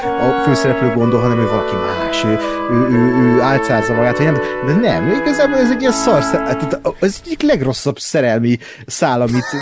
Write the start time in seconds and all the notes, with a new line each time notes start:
0.00 A#3 C#4 C#5 F#5
0.49 E5
0.98 B3 F#4 B4 D5
1.46 A3
1.95 G#3 E4 E5
2.42 D5
2.91 A3 A4 C#5
3.89 D3 F#4 B4
4.84 E3 E4 G#4
5.32 D4
5.79 A2 C#4 E4 A4